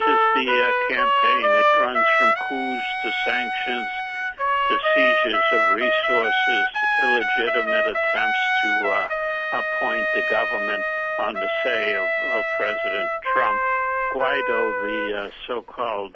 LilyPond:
\new Staff \with { instrumentName = "trumpet" } { \time 4/4 \tempo 4 = 127 a'4 b'4 cis''4 d''4 | e''4 fis''2.~ | fis''4~ fis''16 cis''4 dis''4 e''8.~ | e''16 dis''8 e''8 fis''4 gis''4 fis''8 e''16~ |
e''16 dis''8 e''8 fis''4. e''8 dis''8.~ | dis''1 | e''1 | c''2 b'2 | }